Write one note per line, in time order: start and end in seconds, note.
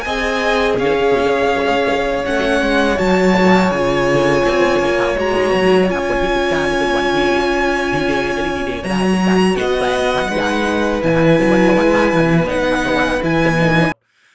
0.00 0.77 C4
0.00 0.78 D#5
0.00 0.73 G#5
0.06 2.24 G#4
0.77 2.24 C#4
0.77 9.57 C#5
0.77 2.25 F5
2.24 2.61 A3
2.24 2.95 C#4
2.24 2.98 F#5
2.61 2.98 G#3
2.95 3.70 F#3
2.95 3.68 F#4
2.95 3.71 A5
3.70 4.43 C#3
3.70 5.17 F4
3.70 5.18 G#5
4.44 4.79 C4
4.79 5.16 A#3
5.17 5.54 G#3
5.17 5.87 F#4
5.17 5.90 A#5
5.54 5.90 F#3
5.87 8.83 C#4
5.87 8.79 F4
5.87 8.83 G#5
8.83 9.54 F#3
8.83 10.30 F#4
8.83 9.55 A#5
9.54 10.27 B3
9.54 10.30 D#5
9.54 11.02 F#5
10.29 11.02 G#3
10.29 11.01 D#4
10.29 13.92 B4
11.01 11.39 E3
11.01 12.46 E4
11.01 12.48 G#5
11.40 11.76 F#3
11.76 12.13 G#3
12.13 12.46 E3
12.46 13.19 B3
12.46 13.19 D#4
12.46 13.22 F#5
13.21 13.92 E3
13.21 13.58 E4
13.21 13.92 G#5
13.58 13.92 D#4